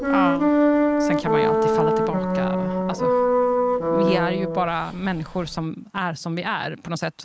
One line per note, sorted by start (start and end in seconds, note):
0.00 0.38 C#4
0.38 1.22 D4
1.24 2.09 A3
2.12 2.96 F#3
2.97 3.79 B3
3.79 4.64 E3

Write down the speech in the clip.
Ja. Sen kan man ju alltid falla tillbaka. Alltså, vi är ju bara människor som är som vi är på något sätt.